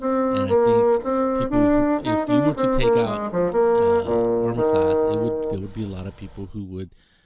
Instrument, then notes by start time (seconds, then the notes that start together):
bassoon
0.00 C4
0.48 A#3
1.03 C4
1.49 D4
2.04 D#4
2.26 D4
2.56 C4
2.80 A#3
3.05 G#3
3.31 F3
3.52 A#3
4.04 A#2
4.56 D#3